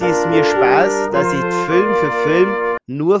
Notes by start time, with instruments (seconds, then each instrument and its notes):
0.00 tuba A#3, trombone D4, horn F4, trumpet A#4
0.30 tuba A3
0.54 tuba G3, horn G4
0.82 horn A#4
1.12 tuba F3, trombone F4, trumpet C5
1.40 horn A4
1.69 tuba A#3, horn A#4, trumpet D5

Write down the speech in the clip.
es mir Spaß, dass ich Film für Film nur